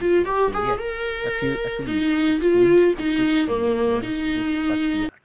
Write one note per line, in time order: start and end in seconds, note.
0.00 0.25 F4
0.25 0.51 G4
0.53 0.78 G#4
0.78 1.86 A#4
1.86 2.40 D#4
2.40 2.94 F4
2.99 3.47 D#4
3.47 4.01 A#3
4.02 5.09 D#4